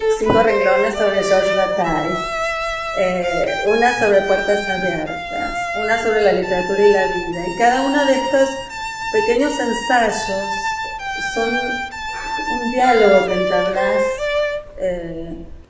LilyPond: \new Staff \with { instrumentName = "violin" } { \time 4/4 \tempo 4 = 131 a'8 b'8 c''4 d''2 | e''2. f''8 g''8 | gis''4 g''2 f''4~ | f''2 a''2 |
ais''2. a''4~ | a''8 ais''4. a''2 | g''2 a''2 | f''4 d''4 c''4 d''4 | }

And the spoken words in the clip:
cinco renglones sobre Georges Bataille, eh, una sobre puertas abiertas, una sobre la literatura y la vida. Y cada uno de estos pequeños ensayos son un diálogo que entablas. eh,